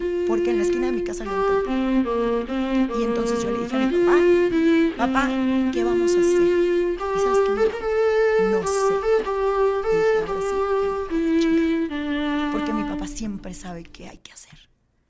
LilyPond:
\new Staff \with { instrumentName = "viola" } { \time 4/4 \tempo 4 = 146 f'2. g'4 | c'4 ais4 c'4 ais4~ | ais4 c'8 f'4. e'4 | c'2 f'2~ |
f'4 g'4. a'16 ais'16 a'4~ | a'4 g'4 a'8 g'4. | a'4 g'2 e'4~ | e'4 d'2. | }